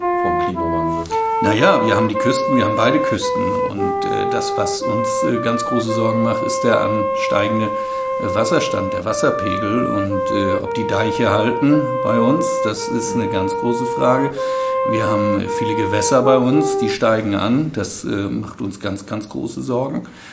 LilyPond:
\new Staff \with { instrumentName = "saxophone" } { \time 4/4 \tempo 4 = 113 f'4 e'4 a'4 b'4 | c''2 b'4 g'4~ | g'4 c''4 d''4 c''4~ | c''1~ |
c''4 d''2 c''4 | ais'2 c''2 | ais'2. c''4~ | c''4 ais'4. gis'8 g'4 | }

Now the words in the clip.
vom Klimawandel? Naja, wir haben die Küsten, wir haben beide Küsten. Und äh, das, was uns äh, ganz große Sorgen macht, ist der ansteigende äh, Wasserstand, der Wasserpegel. Und äh, ob die Deiche halten bei uns, das ist eine ganz große Frage. Wir haben äh, viele Gewässer bei uns, die steigen an. Das äh, macht uns ganz, ganz große Sorgen.